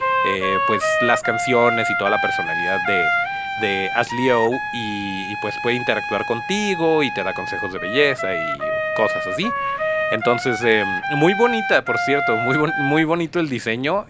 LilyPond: \new Staff \with { instrumentName = "trumpet" } { \time 4/4 \tempo 4 = 147 c''4 cis''4 dis''4 f''4~ | f''4 g''4 gis''4 f''4 | g''2 ais''4 gis''4~ | gis''1~ |
gis''2. dis''4 | e''4 dis''2 cis''4 | dis''4 f''8 fis''8 gis''4 g''4~ | g''4 f''2 g''4 | }